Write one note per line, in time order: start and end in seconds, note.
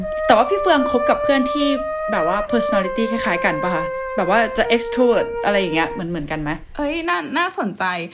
0.00 0.33 D#5
0.33 1.75 D5
1.75 2.46 D#5
2.47 2.83 D5
2.83 4.61 C5
4.62 6.05 A#4